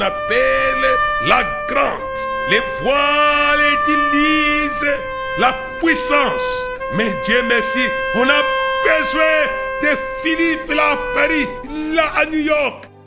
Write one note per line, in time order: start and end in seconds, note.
0.00 1.94 D5
1.98 2.93 C5
2.93 4.86 D5
4.86 5.83 C5
5.85 6.79 B4
6.79 10.66 C5
10.68 11.64 B4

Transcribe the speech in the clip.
appelle la grande. Les voiles utilisent la puissance. Mais Dieu merci, on a besoin de Philippe là à Paris, là à New York,